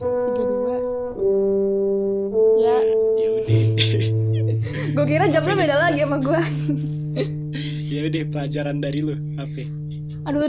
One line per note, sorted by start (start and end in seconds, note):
0.00 1.15 B3
1.16 2.31 G3
2.31 3.46 A3
3.47 4.62 A2
4.62 10.38 D3